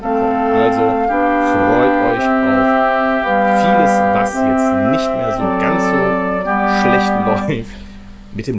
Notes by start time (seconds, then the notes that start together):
0.00 A3 C4 A4 F5
1.07 B3 D4 G4
2.14 C4 E5
3.22 G3 B3 F5
4.31 C4 E5
5.38 F#3 A4 D5
6.43 G3 B3 G4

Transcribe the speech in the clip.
bekommen. Also freut euch auf vieles, was jetzt nicht mehr so ganz so schlecht läuft mit dem